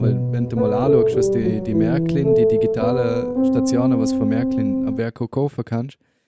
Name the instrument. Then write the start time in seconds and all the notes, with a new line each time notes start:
tuba
0.00 B2
0.56 B3
0.84 A3
1.13 G3
1.43 F#3
1.71 E3
2.23 A3
2.79 B3
3.35 C4